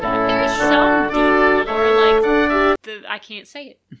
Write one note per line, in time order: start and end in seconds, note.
0.00 0.57 A2
0.00 0.55 C#4
0.00 0.56 E4
0.00 1.09 A4
0.55 1.10 D3
0.55 1.10 D4
0.55 1.12 F#4
1.09 1.65 D4
1.09 1.65 F#4
1.09 1.66 A4
1.09 1.64 D5
1.65 2.22 A3
1.65 2.48 A4
1.65 2.21 C#5
1.65 2.21 E5
2.22 2.76 D4
2.22 2.76 D5
2.22 2.49 F#5
2.49 2.76 G4
2.49 2.76 E5